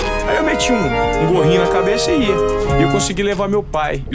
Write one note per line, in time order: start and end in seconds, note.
0.00 0.88 G#3
0.00 0.89 D#4
0.00 0.22 B4
0.00 0.23 G#5
0.23 0.43 A#4
0.23 0.44 F#5
0.43 0.87 B4
0.43 1.32 F5
0.88 1.33 A#3
0.88 1.34 D4
0.88 1.10 A#4
1.12 1.34 G#4
1.33 2.20 D#3
1.33 2.21 A#3
1.33 2.19 G4
1.33 2.66 D#5
2.19 2.64 G#3
2.19 2.66 C4
2.19 3.08 G#4
2.65 3.09 C#3
2.65 3.11 C#4
2.65 3.10 F5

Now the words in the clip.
Aí eu meti um, um gorrinho na cabeça e ia. E eu consegui levar meu pai e